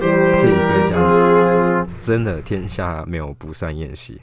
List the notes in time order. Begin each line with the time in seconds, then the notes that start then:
0.00 E3 G3 G4 C5
0.49 A#4
0.92 F3 C4 F4 G#4